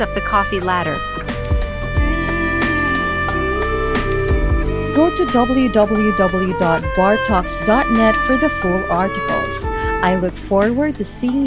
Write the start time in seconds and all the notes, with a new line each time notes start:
0.00 D5
0.62 D#5
1.25 D5
4.67 D#5
5.85 D5
6.49 A#4
6.82 C5
7.42 D5
8.98 C#5
9.62 A4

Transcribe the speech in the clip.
up the coffee ladder. Go to www.bartalks.net for the full articles. I look forward to seeing